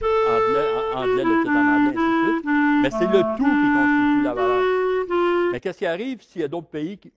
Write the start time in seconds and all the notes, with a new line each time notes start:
0.01 A4
0.99 F#4
1.21 E4
1.45 D4
1.92 E4
2.43 D4
2.89 A3
3.40 D4
4.33 F#4
5.06 F4